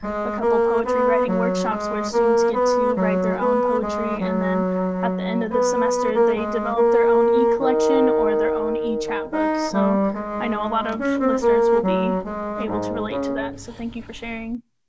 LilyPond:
\new Staff \with { instrumentName = "bassoon" } { \time 4/4 \tempo 4 = 142 gis4 ais4 b4 fis4 | gis4 ais4 b4 fis4 | b4 gis4 fis2~ | fis4 b4. ais8 gis4 |
ais2 dis2~ | dis2 dis'4 g4 | gis2 cis'8 c'8 ais4 | fis4 gis4 gis,4 cis4 | }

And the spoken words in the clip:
a couple poetry writing workshops where students get to write their own poetry and then at the end of the semester they develop their own e-collection or their own e-chapbook. So i know a lot of listeners will be able to relate to that. So thank you for sharing.